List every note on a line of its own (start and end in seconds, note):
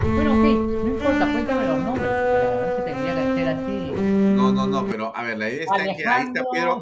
0.02 1.00 A3
1.00 1.46 D4
1.46 1.95 C4
1.97 2.92 B3
2.92 3.91 C4
3.95 4.92 G3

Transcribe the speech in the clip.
Bueno, ok, no importa, cuéntame los nombres, porque la verdad es que tendría que hacer así. No, no, no, pero a ver, la idea está en que ahí está Pedro.